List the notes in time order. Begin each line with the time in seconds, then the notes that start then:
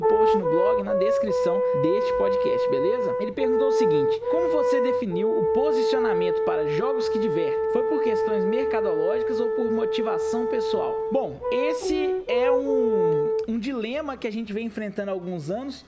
0.01 A4
0.41 B4
0.86 C#5
1.27 B4
3.36 A4
4.21 B4
5.10 A4
11.40 B4
11.81 F#4
12.27 B4
12.65 A4